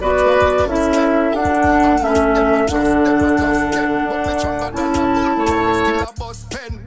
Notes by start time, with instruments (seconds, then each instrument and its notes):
0.00 bassoon B3, clarinet F#4, oboe B4, flute D5
0.64 bassoon C#4, clarinet E4, oboe A4, flute E5
1.33 bassoon D4, clarinet D4, flute F#5
2.01 bassoon A3, clarinet C#4, flute E5
2.68 bassoon D3, clarinet D4, flute F#5
4.02 bassoon D4
4.71 bassoon C#4, clarinet E4, flute A5
5.36 bassoon A3, oboe C#5